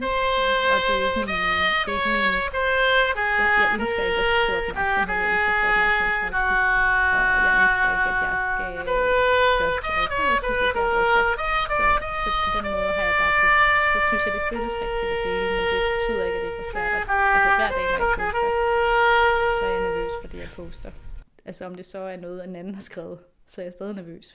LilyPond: \new Staff \with { instrumentName = "oboe" } { \time 4/4 \tempo 4 = 95 c''2 dis''4 cis''4 | c''4 gis'4 ais'4. g'8 | gis'2 fis'2~ | fis'2 b'4. dis''8 |
cis''8 b'8 ais'4 dis''8 d''8 dis''4 | d''2. ais'4~ | ais'2~ ais'8 gis'8 g'4 | c''8 ais'16 gis'16 ais'2. | }